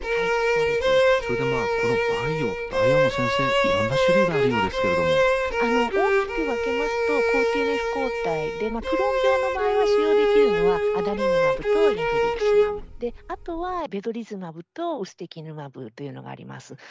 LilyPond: \new Staff \with { instrumentName = "violin" } { \time 4/4 \tempo 4 = 150 ais'2 c''4 ais'4~ | ais'2~ ais'8. c''4 cis''16~ | cis''4.~ cis''16 c''4 gis'8 ais'8 c''16~ | c''4.~ c''16 ais'4 g'4 ais'16~ |
ais'1~ | ais'2 c''2 | gis'1 | c''4 gis'4 ais'4 gis'4 | }